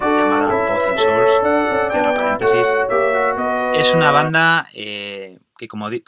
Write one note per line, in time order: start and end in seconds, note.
0.00 0.49 D4
0.00 0.46 F#4
0.00 0.72 A4
0.00 0.46 D5
0.49 0.98 C#4
0.49 0.96 E4
0.49 1.43 E5
0.72 0.96 B4
0.96 1.41 A3
0.96 1.92 A4
0.96 1.43 C#5
1.41 1.65 D4
1.41 2.39 D5
1.41 1.89 F#5
1.70 1.93 C#4
1.89 2.40 B3
1.89 2.16 D4
1.89 2.37 G5
2.16 2.40 E4
2.40 2.88 A3
2.40 2.90 F#4
2.40 3.36 C#5
2.40 2.88 F#5
2.89 3.36 A#3
2.89 3.13 G4
2.89 3.37 E5
3.13 4.30 F#4
3.36 4.30 B3
3.36 4.30 B4
3.36 4.30 D#5